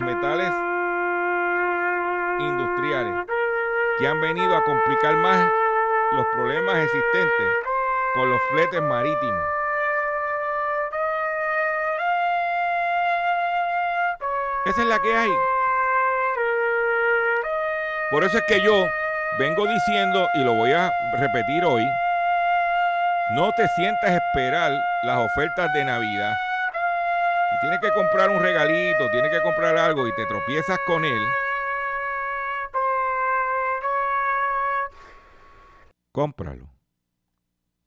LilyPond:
\new Staff \with { instrumentName = "trumpet" } { \time 4/4 \tempo 4 = 55 f'2. ais'4 | a'2 ais'4 c''4 | d''2 dis''4 f''4~ | f''4 cis''4 c''4 ais'4 |
dis''2 f''2~ | f''2.~ f''8 fis''8~ | fis''8 f''4 dis''2 cis''8~ | cis''2 c''4 cis''4 | }